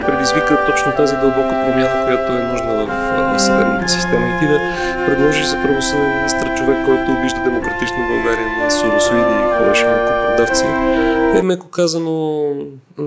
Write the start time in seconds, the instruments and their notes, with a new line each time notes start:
0.00 double bass B3, cello G4, flute D5, clarinet G5
0.94 double bass C4, flute C5, clarinet E5
2.87 double bass G#3, cello C4, clarinet F5
3.33 double bass G3
3.79 double bass F3, cello F4, clarinet G#5
4.75 double bass C4, clarinet G5
5.71 cello E4
7.61 double bass F4, cello F4, clarinet A5
8.09 double bass E4
8.56 double bass D4, flute D5
9.06 double bass C4
9.50 double bass A#3, clarinet G5
10.47 double bass C4, cello E4, flute C5
10.96 flute A#4